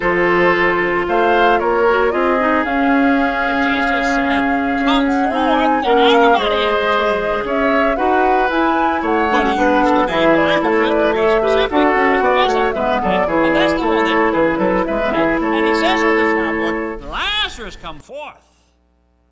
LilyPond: <<
  \new Staff \with { instrumentName = "flute" } { \time 4/4 \tempo 4 = 113 c''2 f''4 cis''4 | dis''4 f''2.~ | f''4. fis''8 gis''4 fis''8 f''8 | dis''2 e''4 fis''4 |
gis''4 fis''2 e''8 d''8 | cis''8 d''8 e''4 fis''2 | e''8 d''8 cis''8 d''8 cis''4 b'4 | e''4 cis''2. | }
  \new Staff \with { instrumentName = "oboe" } { \time 4/4 a'2 c''4 ais'4 | gis'1~ | gis'2. ais'4 | c''2 cis''4 b'4~ |
b'4 cis''4 b'8 a'8 gis'4 | a'8 b'8 cis''8 b'8 a'4 d''8 cis''8 | b'8 a'8 gis'4 a'4 gis'8 a'8 | b'8 gis'8 a'2. | }
  \new Staff \with { instrumentName = "clarinet" } { \time 4/4 f'2.~ f'8 fis'8 | f'8 dis'8 cis'2.~ | cis'2 dis'4 cis'4 | gis'2. fis'4 |
e'4. d'16 cis'16 d'4 e'4~ | e'4 a'8 g'8 fis'2 | b4 e'2.~ | e'16 b16 e'2.~ e'8 | }
  \new Staff \with { instrumentName = "bassoon" } { \time 4/4 f2 a4 ais4 | c'4 cis'2 cis4~ | cis4 cis'4 c'4 ais4 | gis2 cis'4 dis'4 |
e'4 a4 b4 e4 | a2 d'8 cis'8 b8 a8 | gis8 fis8 e4 a4 e8 fis8 | gis8 e8 a2. | }
>>